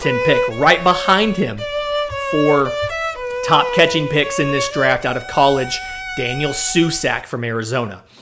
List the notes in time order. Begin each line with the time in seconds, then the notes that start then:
0.01 B4
0.50 C#5
1.58 D5
2.10 C#5
2.65 D5
2.89 E5
3.15 B4
4.21 C#5
4.71 D5
5.01 F#5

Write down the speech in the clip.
10 pick. Right behind him for top catching picks in this draft out of college Daniel Susac from Arizona.